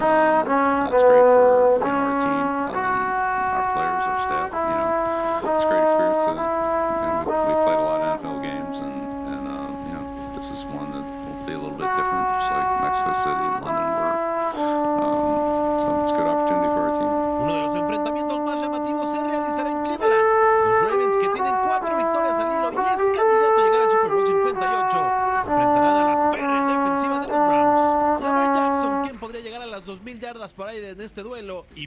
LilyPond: \new Staff \with { instrumentName = "trombone" } { \time 4/4 \tempo 4 = 66 dis'8 cis'8 b4 cis'4 fis'4~ | fis'4 e'4 dis'4 e'4 | dis'4 cis'2.~ | cis'4 fis'2 e'4 |
d'1~ | d'2 a'4 g'8 fis'8 | e'4 fis'16 g'16 a'4 g'8 fis'4 | d'4 cis'4 d'4 cis'4 | }